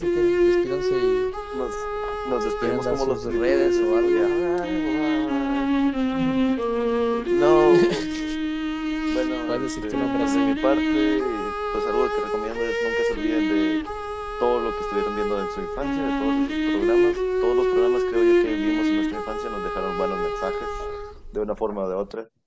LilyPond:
\new Staff \with { instrumentName = "viola" } { \time 4/4 \tempo 4 = 91 f'4 fis'4 gis'2~ | gis'4 f'2 dis'4 | cis'4 c'4 ais4 f'4 | dis'2. cis'4 |
dis'4 gis'2 ais'4 | dis'4 gis'2. | cis'4 dis'8 f'8 fis'4. f'8 | dis'4 gis'2. | }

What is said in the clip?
si quieren. Despídanse y. Nos, nos despedimos como los sus redes o algo? No. Bueno, Puedes decir tu este, nombre pues así. de mi parte, pues algo que recomiendo es nunca se olviden de todo lo que estuvieron viendo en su infancia, de todos esos programas. Todos los programas creo yo que vimos en nuestra infancia nos dejaron buenos mensajes de una forma o de otra